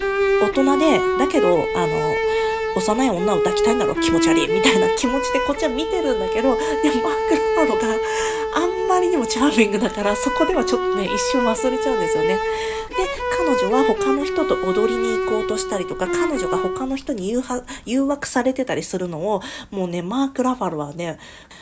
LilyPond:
\new Staff \with { instrumentName = "violin" } { \time 4/4 \tempo 4 = 114 g'4 fis'4. gis'8 a'4~ | a'2 gis'4. e'8~ | e'8 a'4 b'4 a'4.~ | a'1~ |
a'2. b'4 | fis'4 b'4 a'2~ | a'8 b'16 cis''16 b'4 a'8 g'8 fis'4~ | fis'2~ fis'8 f'8 fis'4 | }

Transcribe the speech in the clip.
大人で、だけど、あの、幼い女を抱きたいんだろう気持ち悪いみたいな気持ちでこっちは見てるんだけど、でもマーク・ラファロがあんまりにもチャーミングだからそこではちょっとね、一瞬忘れちゃうんですよね。で、彼女は他の人と踊りに行こうとしたりとか、彼女が他の人に誘誘惑されてたりするのを、もうね、マーク・ラファロはね、